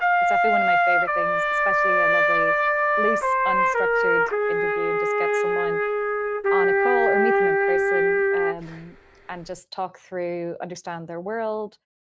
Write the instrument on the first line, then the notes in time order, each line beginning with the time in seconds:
trumpet
0.00 F5
1.07 D5
3.21 C5
3.74 A#4
4.31 G#4
6.43 G4